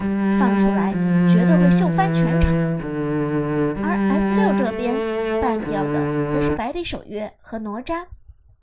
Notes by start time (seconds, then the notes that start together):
0.00 G3
0.93 F3
1.85 E3
2.82 D3
3.75 G3
4.65 A3
5.65 D3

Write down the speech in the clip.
放出来绝对会秀翻全场。而 S 六这边 办掉的则是百里守约和哪吒，